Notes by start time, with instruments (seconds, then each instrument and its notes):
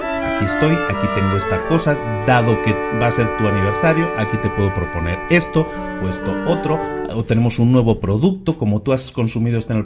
0.00 bassoon C#4, cello E4, flute E5, oboe A5
0.20 oboe G5
0.45 bassoon D4, cello F4, oboe F5
0.67 cello A4, flute D5
0.89 bassoon G3, cello A#4, oboe E5
1.37 bassoon A3, cello A4, flute C#5
1.60 cello G4, oboe D5
1.84 bassoon D3, cello F#4, flute A4
5.70 bassoon F#3, cello D4
6.20 bassoon G3, oboe A#4
6.44 flute G4
6.64 bassoon D3, oboe A4
6.87 flute F#4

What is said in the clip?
aquí estoy, aquí tengo esta cosa, dado que va a ser tu aniversario, aquí te puedo proponer esto o esto otro, o tenemos un nuevo producto, como tú has consumido esto en el